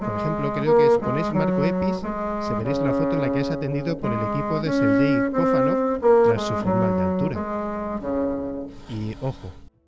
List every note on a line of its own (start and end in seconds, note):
0.00 0.65 G#3
0.65 0.98 A#3
1.01 1.33 G#3
1.33 1.99 F#3
2.02 2.62 G#3
2.62 3.96 C#3
4.02 4.64 G#3
4.64 5.31 C#4
5.32 5.99 C4
6.01 6.35 A#3
6.35 6.64 G#3
6.64 7.30 F#3
7.34 8.00 G#3
8.00 8.66 C#3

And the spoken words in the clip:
Por ejemplo, creo que si ponéis Marco Epis, se veréis la foto en la que es atendido por el equipo de Sergei Kofanov tras sufrir mal de altura. Y ojo,